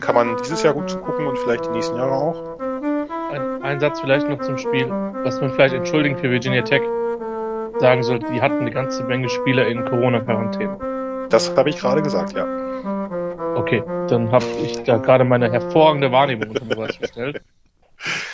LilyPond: \new Staff \with { instrumentName = "bassoon" } { \time 4/4 \tempo 4 = 117 cis'8 b8 a8 fis8 b4 e4~ | e4 c'8 d'8 e'8 c'8 f'8 e'8 | d'8 c'8 ais8 g8 c'4 f4~ | f8 g16 a16 ais4 a4 ais4 |
dis'8 d'8 c'4 b4 c'4 | g4 c'4 f4 g4 | c'4 g8 f8 e4 f4 | ais,4 c4 f2 | }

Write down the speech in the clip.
kann man dieses Jahr gut zugucken und vielleicht die nächsten Jahre auch. Ein, ein Satz vielleicht noch zum Spiel, was man vielleicht entschuldigen für Virginia Tech sagen sollte, die hatten eine ganze Menge Spieler in Corona-Quarantäne. Das habe ich gerade gesagt, ja. Okay, dann habe ich da gerade meine hervorragende Wahrnehmung unter Beweis gestellt.